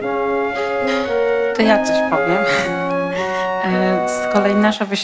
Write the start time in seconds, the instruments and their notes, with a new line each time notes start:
0.00 tuba C#4, trombone C#4, horn G#4, trumpet F5
0.53 trombone G#4, horn C#5
0.81 tuba C4
1.04 tuba A#3, trombone A#4, trumpet F#5
1.60 tuba C4, trombone D#4, horn D#5, trumpet G#5
2.11 tuba C#4, trombone G#4, horn C#5, trumpet F5
2.63 tuba F3, trombone C#4, trumpet F#5
2.89 trumpet G#5
3.15 tuba F#3, trombone F#4, trumpet A#5
3.69 tuba B3, horn D#5, trumpet F#5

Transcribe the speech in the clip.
To ja coś powiem. E, z kolei nasze